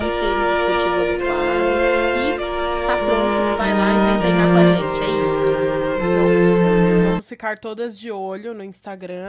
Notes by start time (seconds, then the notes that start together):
0.00 A#3 F4 A#4 D5
1.19 A3 C5 F5
2.38 A#3 A#4 D5
2.99 G#3
3.60 G3 D#4 D#5
4.19 F3 F4 D5
4.76 D#3 G4 C5
5.99 F3 F4 A4
6.61 D#4